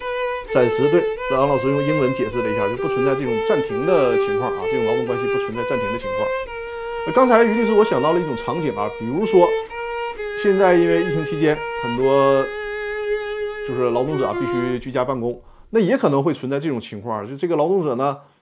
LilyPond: \new Staff \with { instrumentName = "violin" } { \time 4/4 \tempo 4 = 130 b'4 a'4. b'8 c''4~ | c''4 b'4 g'4 a'4 | g'2 a'4 g'4 | b'4 c''4 ais'2~ |
ais'1 | a'4 ais'4 gis'2~ | gis'4 ais'4 gis'2~ | gis'2~ gis'8 fis'8 f'4 | }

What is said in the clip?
暂时对。郎老师用英文解释了一下，就不存在这种暂停的情况啊，这种劳动关系不存在暂停的情况。呃，刚才于律师我想到了一种场景啊，比如说现在因为疫情期间，很多就是劳动者啊必须居家办公，那也可能会存在这种情况，就这个劳动者呢